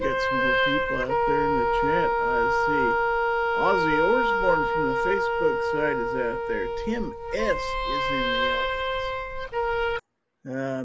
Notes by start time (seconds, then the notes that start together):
0.00 C5
1.08 A#4
7.37 C5
9.52 A#4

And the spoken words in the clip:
got some more people out there in the chat. I see Ozzy Osbourne from the Facebook side is out there. Tim S is in the audience. Uh,